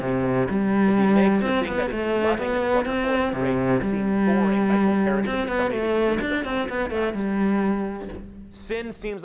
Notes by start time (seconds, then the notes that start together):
0.00 C3
0.49 G3
1.41 C4
1.66 B3
1.91 A3
2.38 B3
2.85 C4
3.33 C3
3.82 G3
5.26 C4
5.48 B3
5.71 A3
6.21 D4
6.44 C4
6.69 B3
6.90 A3
7.13 G3